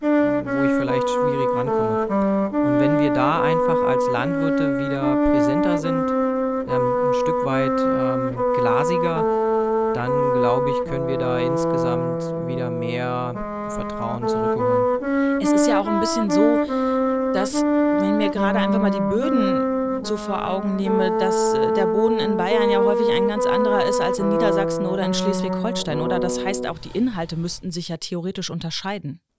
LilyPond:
\new Staff \with { instrumentName = "bassoon" } { \time 4/4 \tempo 4 = 72 d'8 cis'8 b4 a8 g8 d'4 | b4 cis'4 d'4 c'4 | b4 c'4 b4 a4 | b4 e2. |
gis4 a8 b8 cis'8 d'8 e'8 d'8 | c'4 d'4 g4 c'4 | gis4 a2 ais4 | b4 e4 fis4 b,4 | }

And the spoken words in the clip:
äh, wo ich vielleicht schwierig rankomme. Und wenn wir da einfach als Landwirte wieder präsenter sind, ein Stück weit ähm, glasiger, dann glaube ich, können wir da insgesamt wieder mehr Vertrauen zurückholen. Es ist ja auch ein bisschen so, dass wenn ich mir gerade einfach mal die Böden so vor Augen nehme, dass äh, der Boden in Bayern ja häufig ein ganz anderer ist als in Niedersachsen oder in Schleswig-Holstein, oder? Das heißt, auch die Inhalte müssten sich ja theoretisch unterscheiden.